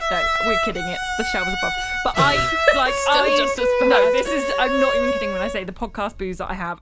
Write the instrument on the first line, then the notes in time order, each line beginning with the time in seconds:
violin
0.00 E5
0.74 F#5
2.14 E5
2.86 C#5
3.57 B4
4.24 C#5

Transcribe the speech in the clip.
No, we're kidding. It's the shelves above. But I like Still I just as No, bad. this is I'm not even kidding when I say the podcast booze that I have